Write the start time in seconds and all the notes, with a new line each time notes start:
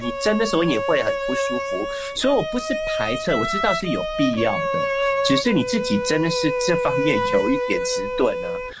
0.00 C#5
2.21 D#5
3.28 E5
3.83 D#5
4.36 C#5
5.44 B4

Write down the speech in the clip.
你争的时候你会很不舒服，所以我不是排斥，我知道是有必要的，只是你自己真的是这方面有一点迟钝啊，